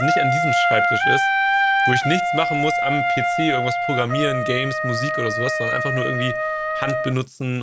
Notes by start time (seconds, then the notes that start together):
0.00 F5
1.00 G5
2.02 F5
4.09 D#5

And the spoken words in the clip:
nicht an diesem Schreibtisch ist, wo ich nichts machen muss am PC, irgendwas programmieren, Games, Musik oder sowas, sondern einfach nur irgendwie Hand benutzen